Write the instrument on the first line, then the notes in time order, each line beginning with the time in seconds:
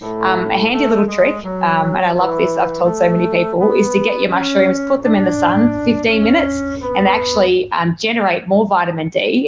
bassoon
0.00 A2
0.72 A3
1.06 G#3
1.43 F#3
2.16 E3
2.84 A3
3.59 B3
4.27 C#4
5.03 D4
6.07 C#4
6.80 B3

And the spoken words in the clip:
um, a handy little trick, um, and I love this, I've told so many people, is to get your mushrooms, put them in the sun 15 minutes, and they actually um, generate more vitamin D.